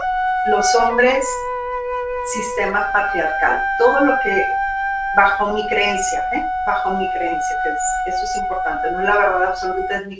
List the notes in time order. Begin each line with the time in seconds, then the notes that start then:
0.00 F#5
0.89 B4
2.72 G5
5.46 F#5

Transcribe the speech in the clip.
los hombres, sistema patriarcal, todo lo que bajo mi creencia, ¿eh? bajo mi creencia, que es, eso es importante, no es la verdad absoluta, es mi